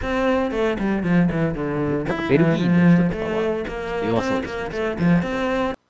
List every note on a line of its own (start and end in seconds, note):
0.02 0.51 C4
0.51 0.77 A3
0.78 1.03 G3
1.03 1.29 F3
1.31 1.54 E3
1.54 2.06 D3
2.09 2.34 E4
2.34 2.58 E3
2.58 3.11 F3
3.12 3.64 A3
3.67 4.16 A#3
4.16 4.43 C4
4.45 4.71 A#3
4.71 4.97 A3
4.98 5.22 F3
5.22 5.74 C4